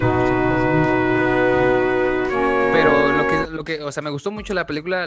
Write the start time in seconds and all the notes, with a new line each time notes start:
0.00 B2 D#4 F#4 B4
1.16 B3
2.29 A#3 C#4 C#5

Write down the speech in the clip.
Sí, es muy buena. Muy buena. Pero lo que, lo que, o sea, me gustó mucho la película.